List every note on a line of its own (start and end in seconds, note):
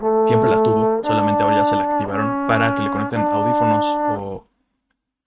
0.00 1.03 A3
1.03 2.08 D4
2.09 3.13 C#4
3.13 4.19 D4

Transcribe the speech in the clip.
siempre la tuvo, solamente ahora ya se la activaron para que le conecten audífonos o,